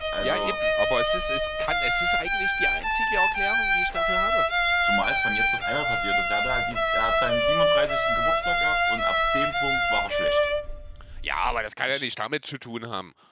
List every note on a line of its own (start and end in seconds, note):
0.00 1.67 D#5
1.67 2.23 F5
2.24 2.80 G5
2.83 3.34 A5
3.34 3.90 G5
3.94 4.49 E5
4.49 5.03 F5
5.03 5.59 G5
5.61 6.73 F5
6.75 7.29 E5
7.29 7.85 D5
7.89 8.42 E5
8.42 8.98 F5
8.98 9.51 E5
9.51 10.08 F5
10.09 10.65 D5